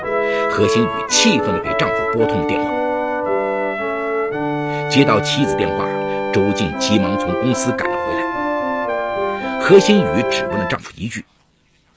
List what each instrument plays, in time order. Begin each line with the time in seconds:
0.00 tuba G#3, trombone E4, horn B4, trumpet E5
0.55 tuba A3, horn A4, trumpet C#5
1.07 tuba B3, trombone D4, horn G#4, trumpet B4
1.37 trumpet A4
1.63 tuba C#4, trombone E4, horn A4, trumpet E5
2.16 tuba D4, trombone D4, trumpet F#5
2.67 tuba B3, horn B4
3.24 tuba G3, trumpet E5
3.77 tuba A3, trombone C#4, horn A4
4.31 tuba D3, trombone D4, trumpet F#5
5.38 tuba G3, horn B4, trumpet G5
6.71 tuba C4, trombone E4, horn C5
6.99 tuba D4, trombone F4
7.26 tuba E4, trombone G4
7.52 tuba C4, trombone E4
7.81 trombone F4, tuba F4, trumpet A5
8.06 tuba E4
8.32 tuba D4, horn D5
8.60 tuba C4
8.84 tuba A#3, trumpet G5
9.15 tuba G3
9.40 tuba C4, trombone E4, horn C5
9.68 tuba A#3, trombone D4
9.93 tuba A3, trombone E4
10.21 tuba G3
10.46 tuba F3, trumpet A5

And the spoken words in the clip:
何新宇气愤地给丈夫拨通了电话。接到妻子电话，周静急忙从公司赶了回来。何新宇只问了丈夫一句